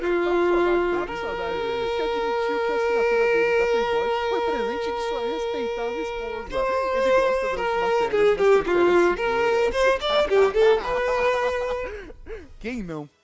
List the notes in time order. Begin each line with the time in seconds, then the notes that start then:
0.00 F4
1.07 A#4
6.51 C5
7.56 A#4
8.11 G#4
8.38 G4
8.66 F4
9.17 A#4
9.72 C5
10.00 D5
10.29 G4
10.54 A4
10.83 B4